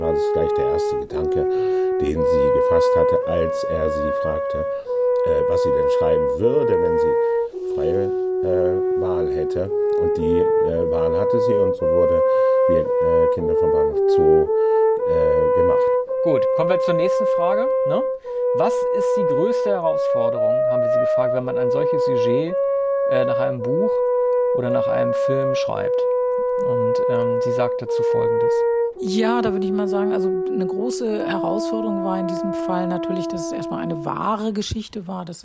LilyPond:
\new Staff \with { instrumentName = "horn" } { \time 4/4 \tempo 4 = 56 gis'4 fis'4 b'4 cis''4~ | cis''8 b'4. ais'4 fis'4~ | fis'4 gis'8 a'8 b'4 c''4 | b'8 a'8 g'8 a'8 b'4 c''4~ |
c''4 b'4. cis''8 dis''4 | b'4 cis''4 b'4 cis''4 | b'2 ais'4 fis'4~ | fis'4 e'2. | }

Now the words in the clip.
war es gleich der erste Gedanke, den sie gefasst hatte, als er sie fragte, äh, was sie denn schreiben würde, wenn sie freie äh, Wahl hätte. Und die äh, Wahl hatte sie und so wurde wir äh, Kinder vom Bahnhof Zoo gemacht. Gut, kommen wir zur nächsten Frage. Ne? Was ist die größte Herausforderung, haben wir sie gefragt, wenn man ein solches Sujet äh, nach einem Buch oder nach einem Film schreibt? Und ähm, sie sagt dazu Folgendes. Ja, da würde ich mal sagen, also eine große Herausforderung war in diesem Fall natürlich, dass es erstmal eine wahre Geschichte war, dass